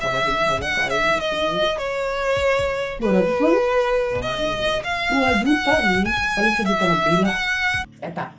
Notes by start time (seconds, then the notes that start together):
0.00 E5
0.61 F#5
0.89 E5
1.20 D#5
1.78 C#5
3.01 B4
4.21 D#5
4.83 F5
5.45 F#5
6.04 G#5
6.65 E5
7.24 F#5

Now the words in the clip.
kemarin sih ngomong ke aing gitu. 200 banyak. Lain kayak 2 juta nih, paling sejuta lebih lah. Eta,